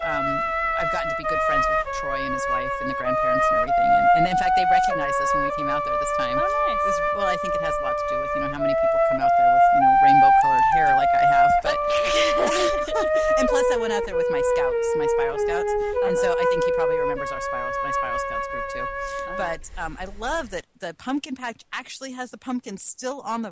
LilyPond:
\new Staff \with { instrumentName = "flute" } { \time 4/4 \tempo 4 = 98 e''2 dis''4 cis''4~ | cis''4 dis''4 f''4 fis''4 | cis''4 d''2.~ | d''2 e''4 f''4 |
g''4 a''8 g''8 f''4 d''4~ | d''4 dis''4 b'8 ais'8 b'4 | ais'4 gis'4 b'2 | cis''1 | }